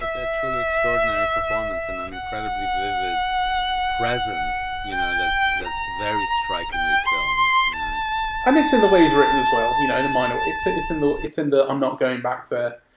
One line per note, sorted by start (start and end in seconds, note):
0.00 2.10 E5
2.10 4.91 F#5
4.91 5.61 G5
5.64 6.70 A#5
6.72 7.05 G5
7.05 7.73 C6
7.73 11.26 A5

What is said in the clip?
a, a truly extraordinary performance and an incredibly vivid presence, you know, that's that's very strikingly filmed. Yeah, it's And it's in the way he's written as well. You know, in a minor. It's it's in the it's in the I'm not going back there.